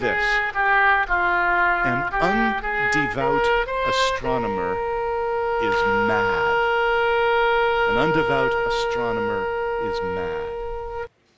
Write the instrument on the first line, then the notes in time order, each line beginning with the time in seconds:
oboe
0.00 G#4
0.54 G4
1.08 F4
2.11 G4
2.62 G#4
3.19 A#4
3.66 C5
4.23 A#4